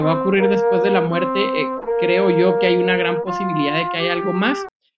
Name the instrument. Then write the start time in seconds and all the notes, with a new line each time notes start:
trombone
0.00 C4
0.37 A#3
1.09 C4
1.83 A#3
3.26 F4
3.98 G4